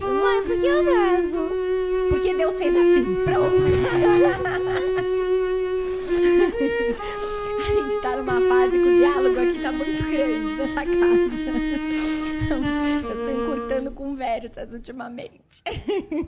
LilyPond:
\new Staff \with { instrumentName = "viola" } { \time 4/4 \tempo 4 = 138 g'4 f'2 fis'4~ | fis'2 f'4 fis'4~ | fis'4 f'4 fis'2~ | fis'2 f'4 ais'4 |
gis'2. fis'4 | f'4 fis'8 f'8 dis'2~ | dis'4 f'4 dis'2~ | dis'4 d'4 ais2 | }